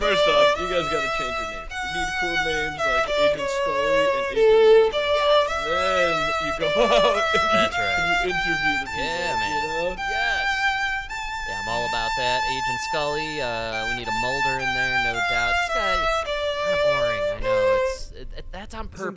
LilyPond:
\new Staff \with { instrumentName = "violin" } { \time 4/4 \tempo 4 = 107 d''4 e''2 fis''4~ | fis''4 e''8 d''8 cis''4.~ cis''16 a'16~ | a'8. d''4 e''2 d''16~ | d''8. e''4 f''4 g''4 a''16~ |
a''4.~ a''16 g''2 a''16~ | a''1~ | a''8 g''8 a''4 g''4 f''4 | e''4 d''2 c''4 | }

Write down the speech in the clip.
first So, off, like, you guys got to change your names. You need cool names like Agent Scully and Agent Mulder. Yes. Then you go out and That's you, right. you interview the people. Yeah, You man. know? Yes. Yeah, I'm all about that. Agent Scully. Uh, we need a Mulder in there, no doubt. This guy, kind of boring. I know. It's it, that's on Isn't purpose.